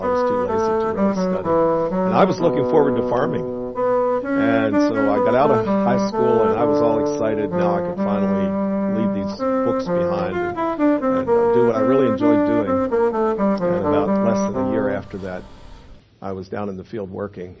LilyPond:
\new Staff \with { instrumentName = "bassoon" } { \time 4/4 \tempo 4 = 128 b4 a4 g8 fis8 e4 | fis4 b,2. | b4 cis'4 d'8 cis'8 b8 a8 | g4 a4 d2 |
f4 g2. | c'4 f4 f'8 e'8 d'8 c'8 | ais4 c'4 d'4 c'8 ais8 | a8 g8 f8 d8 g4 c4 | }